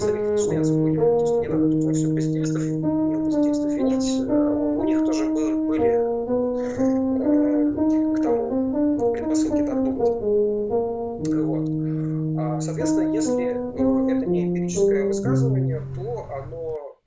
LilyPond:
\new Staff \with { instrumentName = "tuba" } { \time 4/4 \tempo 4 = 122 gis4 dis4 ais4 dis4~ | dis4.~ dis16 dis'4 d'4 c'16~ | c'8. d'4 dis'2 ais16~ | ais8. b4 c'4 d'4 dis'16~ |
dis'8. ais8 c'8 d'8 ais8 dis'8 d'8 c'16~ | c'16 ais8 gis4 ais4 dis4~ dis16~ | dis2 dis'4 b4 | c'4 f4 g4 c4 | }